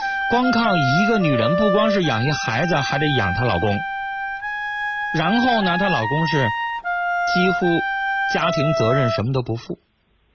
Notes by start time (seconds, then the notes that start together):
0.00 G5
0.41 F5
1.20 D5
2.02 G5
4.40 G#5
5.21 G5
5.61 G#5
6.01 A#5
6.83 F5
7.61 G5
8.40 E5